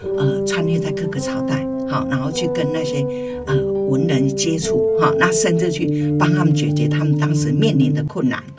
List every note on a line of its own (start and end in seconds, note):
0.03 1.15 G3
1.15 2.31 C4
2.31 3.46 B3
3.46 4.61 G3
4.62 5.76 A3
5.76 8.07 D3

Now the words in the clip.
呃穿越在各个朝代，好，然后去跟那些呃文人接触，哈，那甚至去帮他们解决他们当时面临的困难。